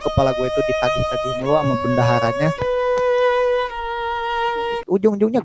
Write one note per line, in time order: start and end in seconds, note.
0.00 1.42 D#5
1.45 2.58 C#5
2.58 3.69 B4
3.69 4.83 A#4